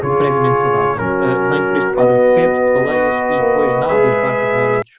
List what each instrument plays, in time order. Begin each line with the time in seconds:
0.00 tuba C#3, trombone F4, horn G#4, trumpet C#5
0.97 tuba F#3, trombone C#4, horn F#4, trumpet A#4
1.91 trombone B3, tuba B3, trumpet D#5
2.89 trombone F#4, horn B4
3.39 tuba A#3
3.87 tuba G#3, trombone G#4, trumpet E5